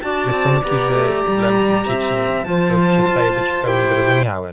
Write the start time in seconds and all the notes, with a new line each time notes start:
0.00 D4 F#4 D5 A5
0.30 C4
0.63 B3 G4 A#5
0.93 A3
1.27 G3
1.85 C4 E5
2.43 F3 F4 C5 A5
3.07 F4
3.64 E4 G4 G5